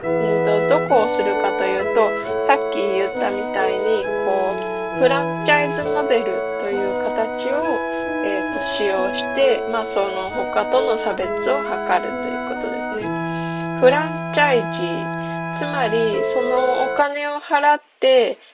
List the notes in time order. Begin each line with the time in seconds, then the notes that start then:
0.00 E3 B3 G#4 E5
0.89 B3 D4 B4 F#5
1.32 A3
1.78 G#3 E4 E5
2.23 A3 C#5 F#5
3.11 B3 D#4 B4
3.57 A3
4.02 G#3 E4 G#5
4.48 F#3 A4
4.91 E3 B4
5.38 G#4
5.81 A3 C#5 F#5
6.69 B3 D#4 B4
7.60 E4 G#5
8.05 D#4
8.51 C#4 C#5
8.96 B3
9.38 A3 F#5
10.29 B3 D#4 B4
10.74 A3
11.21 G#3 E4 E5
11.65 F#5
12.09 B3
12.53 D#4
12.99 E3 E4 G#5
16.11 A3 C5 E5
16.57 F#5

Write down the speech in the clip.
うんと、どこをするかというと、さっき言ったみたいに、こう、フランチャイズモデルという形を、え、ー、と、使用して、まあ、その他との差別を図るということですね。フランチャイジーつまり、そのお金を払って、